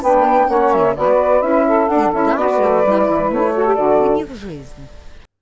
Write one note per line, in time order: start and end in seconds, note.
0.00 0.48 B3
0.00 0.48 D4
0.00 0.47 B4
0.00 0.49 G5
0.48 0.95 A#3
0.48 0.94 C#4
0.48 0.96 C#5
0.48 0.72 F#5
0.72 0.95 E5
0.96 1.41 B3
0.96 1.41 F#4
0.96 1.66 B4
0.96 1.42 D5
1.41 1.88 C#4
1.41 1.87 E4
1.41 1.88 E5
1.66 2.36 A4
1.88 2.12 D4
1.88 2.13 D4
1.88 2.11 F#5
2.13 2.35 C#4
2.13 2.36 E4
2.13 2.37 E5
2.35 2.59 B3
2.35 2.83 F#4
2.35 3.55 B4
2.35 3.30 D5
2.62 2.84 A3
2.84 3.07 G3
2.84 3.54 E4
3.07 3.31 E3
3.32 3.77 A3
3.32 3.74 C#5
3.55 3.66 F#4
3.55 4.25 A4
3.66 3.76 G4
3.74 4.24 D3
3.74 4.23 F#4
3.74 4.21 D5